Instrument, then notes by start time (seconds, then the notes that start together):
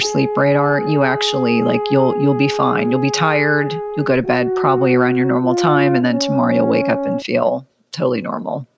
horn
0.00 G#4
4.23 F#4
5.43 F4
6.02 C#4